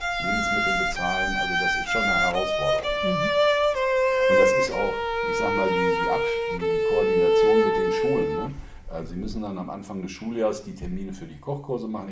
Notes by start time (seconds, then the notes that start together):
0.00 F5
0.95 G5
1.86 F5
2.34 D#5
2.83 D5
3.74 C5
4.71 A#4
6.59 A4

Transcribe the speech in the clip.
Lebensmittel bezahlen, also das ist schon eine Herausforderung. Mhm. Und das ist auch, ich sag mal, die, die, die, die Koordination mit den Schulen. Ne? Also Sie müssen dann am Anfang des Schuljahres die Termine für die Kochkurse machen.